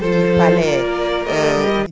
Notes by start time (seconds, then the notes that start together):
0.00 F3 F4 A4 C5
0.62 A#3 A#4 D5
1.25 A3 G4 D#5
1.55 G3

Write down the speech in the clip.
qui fallait, euh,